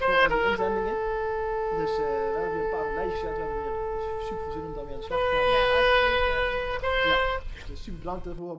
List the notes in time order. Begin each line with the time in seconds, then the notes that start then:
0.00 C5
0.29 A#4
0.57 A4
5.10 B4
6.82 C5